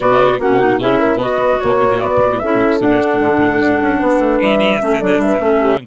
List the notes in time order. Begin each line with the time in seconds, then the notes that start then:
0.00 B3 F#4 B4 D5
0.39 A#3 C#4 F#4 F#5
0.59 D#4
0.80 C#4 E4 G#4 E5
0.98 A#4
1.17 B3 F#4 B4 D#5
1.59 A#3 C#5
1.99 B3 B4 D5
2.38 C#4 E4 A4 E5
2.79 D4 F#5
3.20 D3
3.60 D4
3.81 C#4
3.98 B3 B4
4.19 A3
4.40 G3 E5
4.79 A3 C#4 A4
5.00 F#3 D4 D5
5.17 G3 E5
5.23 B4
5.39 A3 C#4 A4
5.60 G4